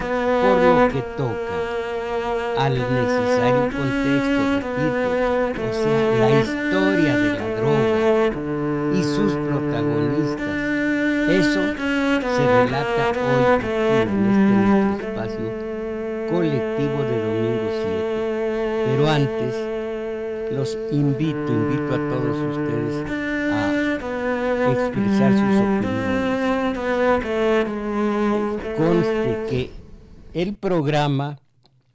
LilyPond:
\new Staff \with { instrumentName = "cello" } { \time 4/4 \tempo 4 = 65 b4 ais2 b4 | cis'4 b4 a4 d'4 | a4 d2~ d16 d'8.~ | d'8. cis'8 b8 ais8 b8 a8 g8.~ |
g16 a2.~ a8.~ | a2. d4~ | d4 d'4 b4 g4 | c'4 b8 a8 gis4 a4 | }